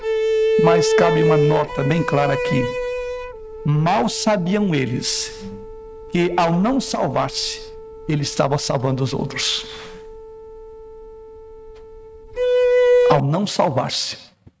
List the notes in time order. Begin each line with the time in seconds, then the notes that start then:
0.00 A4
1.68 B4
3.31 A4
12.36 B4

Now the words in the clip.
Mas cabe uma nota bem clara aqui. Mal sabiam eles que, ao não salvar-se, ele estava salvando os outros. Ao não salvar-se,